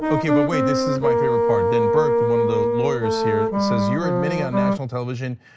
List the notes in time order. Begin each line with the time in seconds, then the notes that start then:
0.00 D#4
0.26 D4
0.50 C4
1.01 A#3
3.00 A3
3.50 G3
3.99 F3
4.51 G3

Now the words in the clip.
Okay, but wait, this is my favorite part. Then Berke, one of the lawyers here, says you're admitting on national television